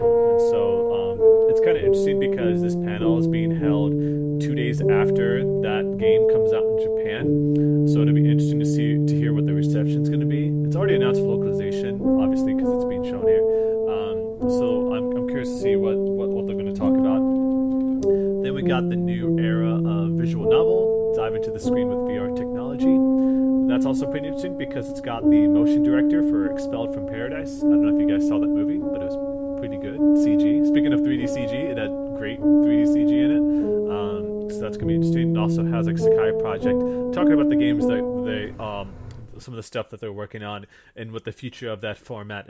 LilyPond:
\new Staff \with { instrumentName = "tuba" } { \time 4/4 \tempo 4 = 50 ais4 a8 g8 f8 e8 d4 | g4 a4 d2~ | d4 g4 c'8 b8 a4 | b4 g4 c'4 g8 f8 |
e4 a4 b4 c'4 | cis'4 d'4 cis'4 d'4 | cis'4 d'4 cis'4 d'4 | gis4 e4 a8 b8 d'8 b8 | }